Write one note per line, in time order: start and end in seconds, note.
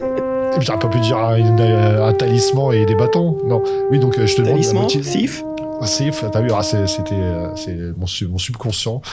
0.00 0.65 C4
0.65 1.30 E4
1.30 1.94 F4
1.94 2.59 G4
2.59 3.25 A4
3.27 5.05 G4
5.05 5.21 F4
5.25 7.81 D#4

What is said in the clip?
Et puis, pas pu dire un, talisman et des bâtons, non. Oui, donc je te demande la Talisman, motive- Sif. T'as vu, ah, c'était euh, c'est mon, su- mon subconscient.